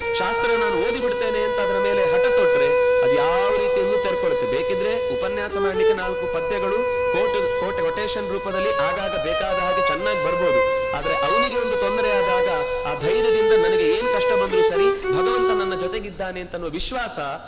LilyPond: \new Staff \with { instrumentName = "violin" } { \time 4/4 \tempo 4 = 120 ais'2 b'2~ | b'1~ | b'2. g'8 a'8 | b'1~ |
b'4 cis''4 dis''4 cis''4 | c''2 cis''4 b'4~ | b'2 a'2 | b'4 a'8 g'8 fis'2 | }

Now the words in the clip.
ಶಾಸ್ತ್ರ ನಾನು ಓದಿ ಬಿಡ್ತೇನೆ ಅಂತ ಅದರ ಮೇಲೆ ಹಠ ತೊಟ್ಟರೆ ಅದು ಯಾವ ರೀತಿಯಿಂದ ತೆರ್ಕೊಳ್ಳುತ್ತೆ ಬೇಕಿದ್ರೆ ಉಪನ್ಯಾಸ ಮಾಡಲಿಕ್ಕೆ ನಾಲ್ಕು ಪದ್ಯಗಳು ಕೋಟ್, ಕೋಟೆ ಕೊಟೇಶನ್ ರೂಪದಲ್ಲಿ ಆಗಾಗ ಬೇಕಾದ ಹಾಗೆ ಚೆನ್ನಾಗಿ ಬರ್ಬೋದು. ಆದರೆ ಅವನಿಗೆ ಒಂದು ತೊಂದರೆ ಆದಾಗ ಆ ಧೈರ್ಯದಿಂದ ನನಗೆ ಏನು ಕಷ್ಟ ಬಂದರೂ ಸರಿ, ಭಗವಂತ ನನ್ನ ಜೊತೆಗಿದ್ದಾನೆ ಅಂತ ಅನ್ನೋ ವಿಶ್ವಾಸ